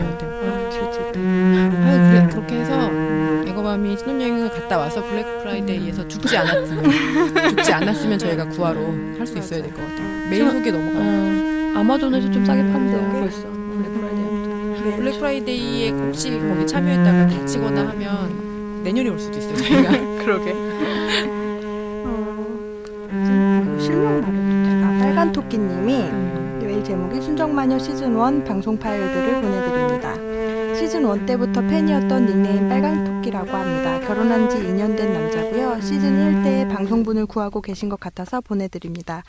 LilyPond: \new Staff \with { instrumentName = "cello" } { \time 4/4 \tempo 4 = 52 ais4 fis8 f8 dis4 ais4~ | ais4 dis2.~ | dis8 dis'2 g4 gis8~ | gis4. cis8 dis8 f8 cis8 gis8~ |
gis1 | g8 d8 g4 c2~ | c4 c'8 b8 a4 g4~ | g4 c'8 b8 a4 g4 | }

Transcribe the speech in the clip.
것 같아요. 아 음. 지긋지긋해. 아유 그래 그렇게 해서 음. 예거밤이 신혼여행을 갔다 와서 블랙 프라이데이에서 죽지 않았으면 죽지 않았으면 저희가 구하로 음, 할수 있어야. 될 것 같아요. 음. 저- 소개 넘어가요. 어, 아마존에서 좀 싸게 판대요 속에? 벌써 블랙 프라이데이 음. 앞두고. 매일 블랙 프라이데이에 혹시 음. 거기 참여했다가 다치거나 하면 음. 내년에 올 수도 있어요. 저희가 그러게. 어? 이거 실명 말해도 돼. 아, 빨간 토끼님이 음. 메일 제목이 순정마녀 시즌 1 방송 파일들을 보내드립니다. 시즌 1 때부터 팬이었던 닉네임 빨강토끼라고 합니다. 결혼한 지 2년 된 남자고요. 시즌 1 때 방송분을 구하고 계신 것 같아서 보내드립니다.